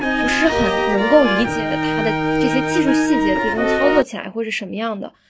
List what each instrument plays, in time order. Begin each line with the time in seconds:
0.00 tuba C4, cello D#4, violin D#5, trumpet G#5
0.28 cello F4
0.47 tuba A#3, cello G4, trumpet A#5
0.97 cello F4, violin D5
1.23 trumpet G#5
1.43 tuba D#3, cello D#4, violin A#4, trumpet G5
2.83 tuba D#4, trumpet G#5
3.10 trumpet A#5
3.33 tuba C#4, cello F4
3.56 tuba C4, cello F#4, violin A4, trumpet D#5
3.79 tuba A#3, violin A#4